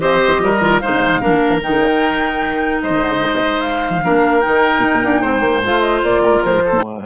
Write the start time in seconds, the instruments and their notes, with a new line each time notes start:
0.00 bassoon C4, clarinet G4, oboe C5, flute D#5
0.41 bassoon G3, oboe A#4
0.60 clarinet F4
0.79 bassoon G#3, clarinet D#4, oboe C5, flute F5
1.21 bassoon A#3, clarinet D4, oboe A#4
1.61 bassoon D#3, clarinet D#4, flute G5
2.82 bassoon G#3, oboe C5, flute D#5
3.61 flute F5
4.02 bassoon A#3, clarinet D4, oboe A#4
4.40 clarinet D#4, flute G5
4.47 bassoon D#3
4.81 bassoon D#4
5.04 bassoon D4
5.21 bassoon C4, oboe C5
5.40 bassoon A#3
5.64 bassoon A3, clarinet F4, flute F5
5.80 flute D#5
6.02 bassoon A#3, flute D5
6.23 oboe A#4
6.44 bassoon F3, flute C5
6.65 oboe A4
6.75 clarinet D#4